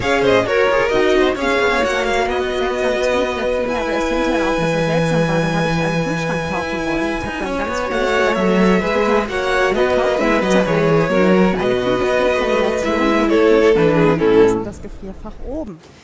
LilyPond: <<
  \new Staff \with { instrumentName = "violin" } { \time 4/4 \tempo 4 = 131 f''8 dis''8 cis''4 dis''4 f''4 | fis''8 f''8 dis''2. | gis''1~ | gis''1~ |
gis''4~ gis''16 fis''4 e''4.~ e''16~ | e''16 fis''4 dis''4 e''8 dis''8 cis''8.~ | cis''4~ cis''16 dis''2~ dis''8. | e''4 cis''4 b'4 a'4 | }
  \new Staff \with { instrumentName = "violin" } { \time 4/4 cis''8 c''8 ais'4. c''8 cis''4~ | cis''4 b'2.~ | b'1~ | b'1~ |
b'16 cis''2. b'8.~ | b'16 cis''4 b'2~ b'8.~ | b'16 ais'4 b'2~ b'8.~ | b'4 a'4. gis'8 e'4 | }
  \new Staff \with { instrumentName = "viola" } { \time 4/4 gis'4 ais'8 gis'8 fis'4 gis'4 | fis'1 | e'1~ | e'1~ |
e'4~ e'16 fis'4 a'4 gis'8.~ | gis'16 fis'2 e'8 fis'8 gis'8.~ | gis'16 fis'2.~ fis'8. | e'2 d'4 cis'4 | }
  \new Staff \with { instrumentName = "cello" } { \time 4/4 cis'4 fis'8 f'8 dis'4 cis'8 b16 cis'16 | ais4 b2. | e'2 e2~ | e2~ e16 e'4. dis'16~ |
dis'16 cis'8 b8 a4 fis4 gis8.~ | gis16 ais4 b8 ais8 gis8 fis8 e8.~ | e16 fis4 b,4 b8. a4 | gis4 a4 e4 a,4 | }
>>